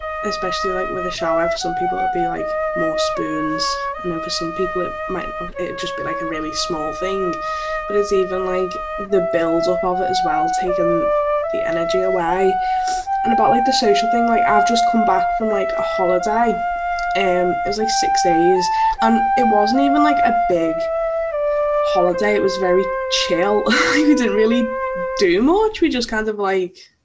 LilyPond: \new Staff \with { instrumentName = "flute" } { \time 4/4 \tempo 4 = 76 dis''4. e''8 fis''4 dis''4 | cis''4 dis''2 cis''4 | dis''2.~ dis''8 e''8~ | e''8 fis''4 d''4 e''4 fis''8~ |
fis''8 g''4 f''2 e''8~ | e''8 f''2 g''4 a''8 | g''4 f''4 e''4 d''4 | c''2 b'4 c''4 | }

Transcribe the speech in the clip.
especially like with a shower for some people it'd be like more spoons and then for some people it might it just be like a really small thing. But it's even like the build up of it as well taking the energy away. And about like the social thing like i've just come back from like a holiday um it was like six days and it wasn't even like a big holiday it was very chill. We didn't really do much we just kind of like